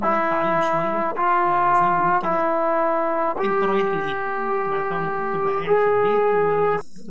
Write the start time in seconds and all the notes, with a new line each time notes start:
0.02 E4
1.16 F4
2.22 E4
3.38 G4
5.66 G#4